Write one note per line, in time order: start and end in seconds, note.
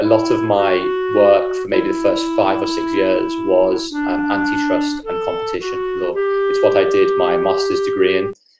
0.00 0.55 E4
0.55 1.66 F#4
1.69 3.90 E4
3.90 5.01 D4
5.02 5.57 A4
5.59 6.12 F#4
6.12 8.33 G4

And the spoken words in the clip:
a lot of my work for maybe the first five or six years was um, antitrust and competition law. It's what I did my master's degree in,